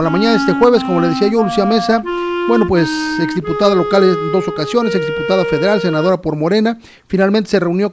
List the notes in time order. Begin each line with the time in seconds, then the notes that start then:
0.02 C#4
0.70 C4
1.35 A#3
2.03 F4
2.71 D#4
3.41 G#4
4.78 A#4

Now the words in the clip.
En la mañana de este jueves, como le decía yo, Lucía Mesa, bueno, pues exdiputada local en dos ocasiones, exdiputada federal, senadora por Morena, finalmente se reunió